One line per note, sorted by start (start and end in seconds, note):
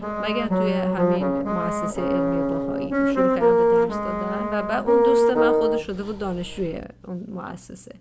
0.00 0.48 G#3
0.49 0.96 F#3
0.96 1.19 F3
1.19 1.43 C#3
1.44 1.92 G#3
1.95 2.89 C#3
2.89 3.14 C#4
3.15 3.39 C4
3.39 3.87 A#3
3.88 4.85 G#3
4.85 5.33 A#3
5.33 5.82 D#3